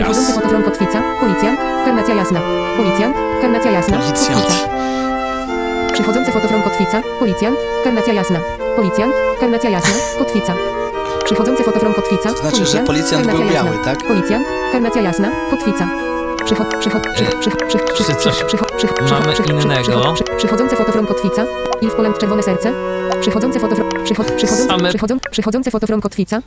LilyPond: <<
  \new Staff \with { instrumentName = "violin" } { \time 4/4 \tempo 4 = 77 a'4 e''2 d''4 | c''4 d''4 e''4 f''4~ | f''4 d''2 c''4 | d''2 dis''2 |
fis''2 gis''16 a''8. gis''4~ | gis''4 fis''4. e''4. | fis''4 dis''4 e''4 dis''4 | cis''2. b'4 | }
  \new Staff \with { instrumentName = "flute" } { \time 4/4 e'4 a'4 g'8 c''8 a'4~ | a'4 g'2 f'4 | a'4 ais'2 c''4 | ais'1 |
b'1 | cis''2 b'2 | cis''4 b'4 cis''4 b'4~ | b'2 ais'4 fis'4 | }
  \new Staff \with { instrumentName = "clarinet" } { \time 4/4 c'8 d'8 e'8 d'8 e'4 f'4 | e'4 d'4 c'2 | f'1~ | f'4. g'16 gis'16 g'2 |
dis'8 e'8 fis'8 dis'8 e'8 fis'8 gis'16 e'8.~ | e'2 dis'4 gis'4 | fis'1 | gis'4 fis'4 e'4 dis'4 | }
  \new Staff \with { instrumentName = "bassoon" } { \time 4/4 a8 b8 c'8 b8 c'8 a8 f8 g8 | a4 b4 c'4 a4 | f4 ais2 a4 | ais4 ais,4 dis2 |
b8 cis'8 dis'8 b8 cis'8 dis'8 e'8 dis'8 | cis'8 b8 a4 b4 e4 | ais4 b4 ais4 b4 | e4 fis2 b,4 | }
>>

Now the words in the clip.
Przechodzący fotofrom kotwica. Policjant. Karnacja jasna. Policjant. Karnacja jasna. Kotwica. Policjant. Przychodzący fotofrom kotwica. Policjant. Karnacja jasna. Policjant. Karnacja jasna. Kotwica. Przychodzący fotofrom kotwica. To znaczy, że policjant był jasna. biały, tak? Policjant. Karnacja jasna. Kotwica. Przychod, przychod, przychod, E, przychod, przychod, przychod, przychod, przychod, mamy przychod, przychod, innego? przychod, przy- Przychodzący fotofrom kotwica. Ilf Poland czerwone serce. Przychodzący fotofrom, przychod, przychodzący, Same- przychodzą, przychodzący fotofrom kotwica.